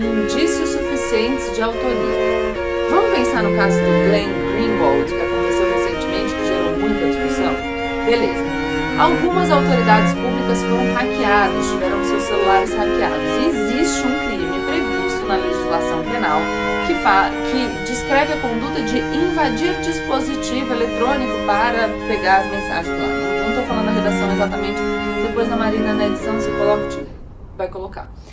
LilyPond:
<<
  \new Staff \with { instrumentName = "violin" } { \time 4/4 \tempo 4 = 71 cis''2 dis''4 cis''4 | c''4 ais'4 cis''4 dis''4 | f''2 fis''4 f''4 | dis''2 cis''4 dis''4 |
f''4 fis''4 dis''4 f''4~ | f''8 fis''4. g''2 | dis''2 gis''4 f''4 | dis''8 f''16 fis''16 f''4 dis''4 cis''4 | }
  \new Staff \with { instrumentName = "violin" } { \time 4/4 gis'4 ais'4 c''4 ais'4 | a'4 f'4 ais'4. gis'8~ | gis'4 ais'2 gis'8 cis''8 | ais'4 gis'8 fis'8 f'8 ais'8 gis'4~ |
gis'4 fis'2 b'4 | ais'1 | c''2. gis'4 | ais'4 gis'4. fis'8 f'4 | }
  \new Staff \with { instrumentName = "viola" } { \time 4/4 f'2 fis'4 f'4~ | f'8 dis'8 cis'4 f'4 dis'4 | cis'8 c'8 cis'4. c'8 cis'4~ | cis'4 c'4 cis'8 fis'8 f'8 dis'8 |
cis'2 dis'2 | d'4 dis'2.~ | dis'2. cis'4~ | cis'2 c'4 gis4 | }
  \new Staff \with { instrumentName = "cello" } { \time 4/4 cis'4 ais4 a4 ais4 | f4 ais,4 ais4 c'4 | cis'4 ais4 dis4 f4 | fis4 gis4 ais4 c'4 |
cis'4 ais4 b4 gis4 | ais4 dis2. | gis2. cis'4 | fis4 gis4 gis,4 cis4 | }
>>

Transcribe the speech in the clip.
indícios suficientes de autoria. Vamos pensar no caso do Glenn Greenwald, que aconteceu recentemente, que gerou muita discussão? Beleza. Algumas autoridades públicas foram hackeadas, tiveram seus celulares hackeados. E existe um crime previsto na legislação penal que, que descreve a conduta de invadir dispositivo eletrônico para pegar as mensagens lá. Não estou falando a redação exatamente, depois na Marina na edição você coloca o tipo, vai colocar.